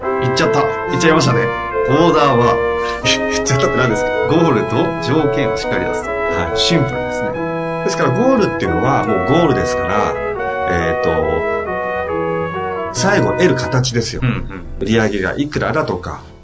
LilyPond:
<<
  \new Staff \with { instrumentName = "trumpet" } { \time 4/4 \tempo 4 = 139 c''2. d''4 | c''4 d''2 dis''4 | e''4 fis''4 gis''2 | fis''2 e''4 fis''4~ |
fis''4 gis''2. | fis''4 e''4 dis''4. e''8 | fis''4 dis''4 e''4 dis''4 | cis''2 b'2 | }
  \new Staff \with { instrumentName = "horn" } { \time 4/4 g'4 a'2 ais'4 | c''4 ais'2 gis'4~ | gis'4 b'4. a'8 b'8 gis'8 | cis''4 b'8 a'8 gis'4 cis''4 |
b'1~ | b'4 cis''4 b'2 | cis''4 b'4. ais'8 b'4~ | b'4 ais'4 fis'2 | }
  \new Staff \with { instrumentName = "trombone" } { \time 4/4 e'2 f'2~ | f'2. dis'4 | cis'4 dis'4 e'2~ | e'4 dis'4 e'2 |
dis'4 e'2. | fis'2. gis'4 | fis'2 e'4 fis'4 | gis'4 fis'8 e'8 dis'2 | }
  \new Staff \with { instrumentName = "tuba" } { \time 4/4 c'4 a4 f4 ais4 | a4 ais2 c'4 | cis'4 b8 a8 gis8 fis8 e4 | a4 b4 cis'8 b8 a4 |
b4 e2 e'4 | dis'4 ais4 b4 ais8 gis8 | ais4 b8 ais8 gis4 fis4 | e4 fis4 b,2 | }
>>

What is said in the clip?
言っちゃった言っちゃいましたね。オーダーは、言っちゃったって何ですか？ゴールと条件をしっかり出すと。はい。シンプルですね。ですから、ゴールっていうのは、もうゴールですから、えっ、と、最後得る形ですよ。うんうん。売り上げがいくらだとか、